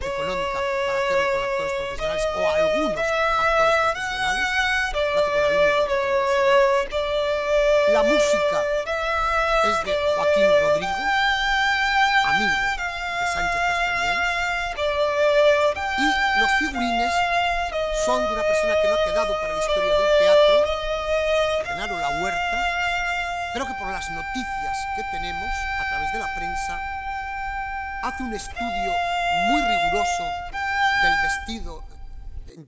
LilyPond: \new Staff \with { instrumentName = "violin" } { \time 4/4 \tempo 4 = 61 cis''2 dis''4 e''4 | fis''4 d''4 cis''4 d''4~ | d''4 e''4 d''4 g''4~ | g''4 f''2 d''4 |
g''4 f''4 dis''2 | d''4 dis''4 f''2 | g''1~ | g''4 f''2 g''4 | }